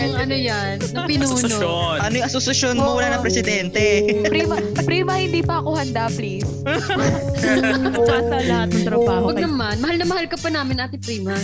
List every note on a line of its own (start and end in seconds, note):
0.00 2.73 C#3
2.75 3.23 C#4
3.23 3.73 F#3
3.74 4.72 G#3
4.72 6.95 C#3
6.95 7.44 C#4
7.44 7.93 C4
7.95 8.44 A#3
8.45 8.91 F3
8.91 9.41 A#3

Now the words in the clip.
ano yan. Ng pinuno. Asosasyon. Ano yung asosasyon mo? Wala na presidente. Prima, prima, hindi pa ako handa, please. Mapasa lahat ng trabaho. Huwag naman. Mahal na mahal ka pa namin, Ate Prima.